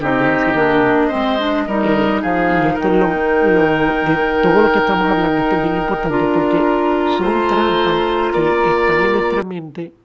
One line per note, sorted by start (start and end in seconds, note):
0.00 0.54 C4
0.00 0.56 D#4
0.00 1.07 G4
0.00 2.22 D#5
0.54 1.09 A#3
0.54 1.10 D4
1.07 1.38 C4
1.07 1.63 C5
1.13 1.67 G#3
1.38 1.66 D4
1.67 2.22 G3
1.67 6.09 D#4
1.67 2.21 A#4
2.21 2.78 F3
2.21 2.73 G#4
2.21 2.78 F5
2.73 5.00 D#3
2.73 7.18 A#4
2.79 6.09 G5
5.02 6.09 D#4
6.09 7.20 D4
6.09 9.42 F4
6.09 9.42 A#5
7.21 8.31 A3
7.21 8.32 C5
8.31 9.42 A#3
8.31 9.42 D5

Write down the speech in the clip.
las voy a decir ahora. Eh, y esto es lo, lo, de todo lo que estamos hablando, esto es bien importante porque son trampas que están en nuestra mente